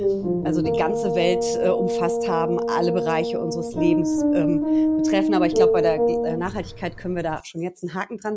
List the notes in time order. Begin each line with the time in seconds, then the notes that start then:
0.00 G3
0.24 F3
0.42 D#3
0.64 A#3
3.76 D#4
4.17 D4
4.61 D#4
5.53 A3
5.96 A#3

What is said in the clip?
also die ganze Welt äh, umfasst haben, alle Bereiche unseres Lebens ähm, betreffen. Aber ich glaube, bei der äh, Nachhaltigkeit können wir da schon jetzt einen Haken dran